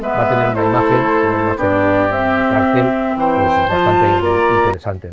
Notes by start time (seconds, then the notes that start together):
0.00 G#3 B3 B4 E5
0.54 A3 E4 A4 C5
1.56 B3 D4 G4 D5
2.09 C4 E5
3.15 E3 C5 G5
3.67 F3 F4 A5
4.20 A#3 D5 A#5